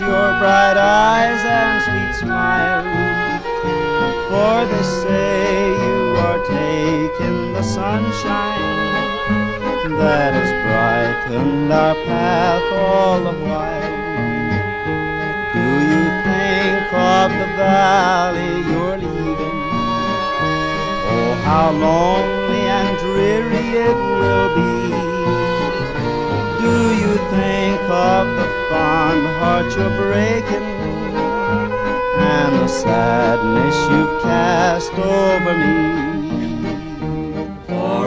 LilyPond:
\new Staff \with { instrumentName = "oboe" } { \time 4/4 \tempo 4 = 53 fis'4 gis'4 fis'8 gis'8 ais'4 | b'2. cis''4~ | cis''8 b'16 ais'16 gis'4 ais'2 | gis'1~ |
gis'4 cis''2 b'4~ | b'4 ais'4 b'4 ais'4 | b'2.~ b'8 ais'8 | b'4 ais'2 gis'4 | }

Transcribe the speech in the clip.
your bright eyes and sweet smile. For they say you are taking the sunshine that has brightened our path all the while. Do you think of the valley you're leaving? Oh, how lonely and dreary it will be. Do you think of the fond heart you're breaking and the sadness you've cast over me. For